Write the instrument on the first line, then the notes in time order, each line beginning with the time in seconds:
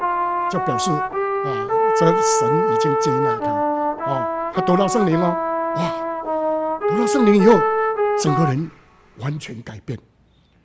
trombone
0.00 F4
0.54 F#4
1.12 G4
1.68 A4
3.39 D4
3.99 E4
4.55 F#4
5.10 E4
6.24 D#4
6.80 G#4
7.38 A4
7.96 G#4
8.25 F#4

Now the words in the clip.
就表示啊，这神已经接纳他，哦，他得到圣灵哦，哇，读到圣灵以后。整个人完全改变，